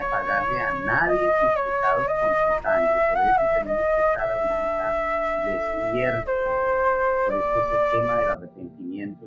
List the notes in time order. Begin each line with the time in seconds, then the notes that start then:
0.00 C#5
1.06 D#5
1.56 C#5
2.07 D#5
2.64 E5
3.15 F#5
3.37 E5
3.65 D#5
4.17 E5
6.26 C5
7.30 D5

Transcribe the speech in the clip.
a pagarle a nadie sus pecados con su sangre. Por eso tenemos que estar ahorita despiertos. Por esto ese tema del arrepentimiento